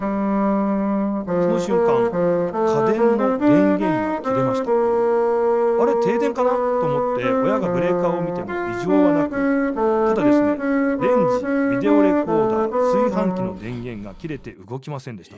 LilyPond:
\new Staff \with { instrumentName = "bassoon" } { \time 4/4 \tempo 4 = 142 g2. f4 | ais4 f4 a4 ais8 c'8 | d'4 dis'4 c'4 ais4~ | ais2. b4~ |
b4 c'4 f2 | f'4 d'4 cis'4 a4 | d'4 cis'4 b4 cis'4 | d'4 a4 b4 fis4 | }